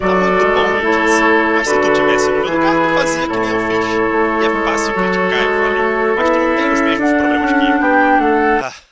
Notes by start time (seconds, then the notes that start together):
0.00 F#3 F#4 A4 D5
0.42 G#3
0.81 A3 E4 C#5
1.64 D3 F#4 B4
2.45 E3 E4 G#4
3.28 A2 A4 C#5
4.11 A3
4.52 G#3
4.94 F#3 F#4
5.34 G#3
5.76 A3
6.15 B3 E4 E5
6.58 C#4
6.97 D4 F#5
7.41 C#4
7.79 B3 G4 G5
8.18 A3 A4 F#5